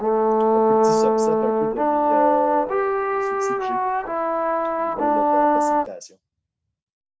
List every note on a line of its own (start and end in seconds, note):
0.00 1.76 A3
1.76 2.67 D4
2.69 3.60 G4
3.60 4.05 F#4
4.06 4.97 E4
4.98 5.86 D4